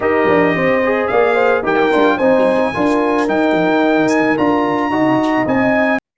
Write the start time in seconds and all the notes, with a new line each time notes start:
0.00 D#4 G4 A#4 D#5
0.28 D4
0.55 C4 C5
0.84 G#4
1.07 A#3 D5 F5
1.34 C5
1.62 D#4 G4 A#4 G5
1.91 D4 F4
2.16 C4 D#4 C5 G#5
2.73 D4 F4 A#4
3.27 D#4 G5
4.09 G#5
4.36 D4 F4 A#5
4.90 D#4 F#4 D#5
5.45 C4 D#4 G#5